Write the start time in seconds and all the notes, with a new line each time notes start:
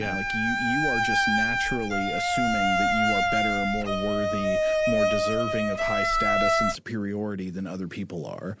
0.00 G5
1.90 F5
3.85 D#5
5.78 E5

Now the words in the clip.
Yeah. Like you you are just naturally assuming that you are better, or more worthy, more deserving of high status and superiority than other people are.